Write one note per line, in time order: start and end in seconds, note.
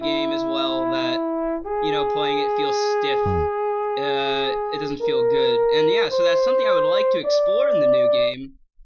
0.00 1.64 E4
1.64 4.97 G#4
4.99 6.10 A#4
6.10 7.21 C5
7.23 8.34 D5